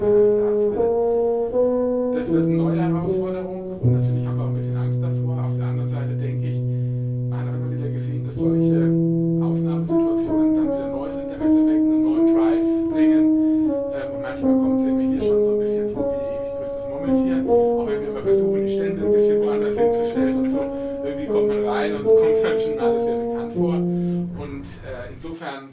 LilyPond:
\new Staff \with { instrumentName = "tuba" } { \time 4/4 \tempo 4 = 79 gis4 ais4 b4 e4 | fis4 b,2.~ | b,2. e4~ | e4 e'8 dis'8 cis'4 dis'4 |
e'4 dis'4 cis'4 c'4 | gis4 cis'4. c'8 ais8 gis8 | g4 gis4 ais8 c'8 cis'4 | gis4 a4 ais4 f4 | }